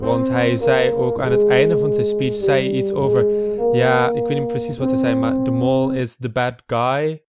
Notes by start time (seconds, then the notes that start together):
0.01 C4
0.60 A#3
1.24 G#3
2.40 G3
3.00 G#3
3.57 A#3
4.79 C4